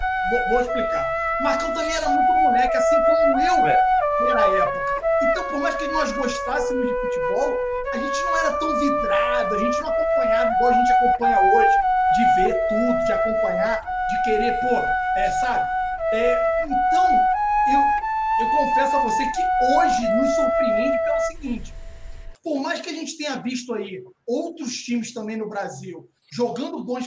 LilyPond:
\new Staff \with { instrumentName = "flute" } { \time 4/4 \tempo 4 = 90 fis''4 e''2 fis''4 | e''4 fis''4 d''4 cis''8 e''8 | cis''4.~ cis''16 b'2 cis''16~ | cis''8. d''2 e''4 fis''16~ |
fis''8. g''4 fis''4 e''4~ e''16~ | e''8. fis''2.~ fis''16 | e''4 fis''4 gis''4 a''4~ | a''4 fis''4 e''2 | }